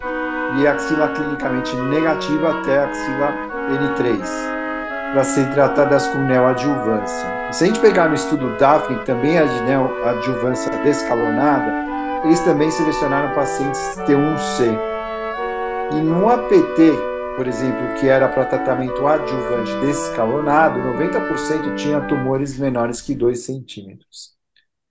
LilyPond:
<<
  \new Staff \with { instrumentName = "flute" } { \time 4/4 \tempo 4 = 86 b'4 cis''4 dis''4 cis''4 | b'4 cis''4 dis''4 e''4 | fis''4 dis''4 e''2~ | e''4 fis''4 d''4 e''4 |
fis''4 g''4 a''4 g''4 | fis''4 e''4 fis''4 d''4~ | d''4 e''4 fis''4 d''4~ | d''4 cis''4 d''4 b'4 | }
  \new Staff \with { instrumentName = "oboe" } { \time 4/4 fis'2~ fis'8 b'8 ais'4 | gis'4 fis'4 gis'2 | fis'2 gis'4 fis'4 | b'4 cis''4 b'4 a'4~ |
a'4 b'8 cis''8 d''4. cis''8 | d''4 cis''2 b'4~ | b'4 a'2 b'4~ | b'4. a'2 g'8 | }
  \new Staff \with { instrumentName = "clarinet" } { \time 4/4 dis'4 cis'4 dis'8 fis'4 e'8 | dis'4 cis'4 dis'4 cis'4~ | cis'4 b2 cis'4 | gis'4 fis'2 e'4 |
d'4. e'8 fis'4 g'4 | a'2 fis'2~ | fis'4 e'4 d'8 e'8 fis'4 | e'2 d'2 | }
  \new Staff \with { instrumentName = "bassoon" } { \time 4/4 b4 ais4 b4 fis4 | gis4 ais4 c'4 cis'4 | ais4 b2 ais4 | gis4 ais4 b4 cis'4 |
d'4 b2 e4 | fis8 g8 a4 ais4 b4~ | b4 cis'4 d'8 cis'8 b8 a8 | g8 e8 a8 g8 fis8 d8 g4 | }
>>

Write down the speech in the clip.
e axila clinicamente negativa até axila N3, para ser tratadas com neoadjuvância. E se a gente pegar no estudo Daphne, também é de neoadjuvância descalonada, eles também selecionaram pacientes T1C. E no APT, por exemplo, que era para tratamento adjuvante descalonado, 90% tinha tumores menores que 2 centímetros.